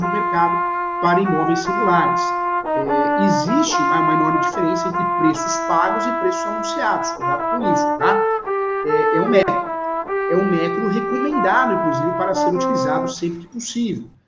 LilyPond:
\new Staff \with { instrumentName = "trombone" } { \time 4/4 \tempo 4 = 146 f'2. fis'4 | f'2~ f'8 dis'8 d'4~ | d'8 e'8 f'2 e'4 | f'4 e'2.~ |
e'4. f'8 e'8 d'4 a'8~ | a'8 g'4 a'4 g'8 f'8 e'8~ | e'8 g'2. f'8 | e'2 d'8 c'4. | }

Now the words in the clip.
no mercado para imóveis similares é, existe uma, uma, enorme diferença entre preços pagos e preços anunciados. Cuidado com isso, tá? É, é um método. É um método recomendado, inclusive, para ser utilizado sempre que possível,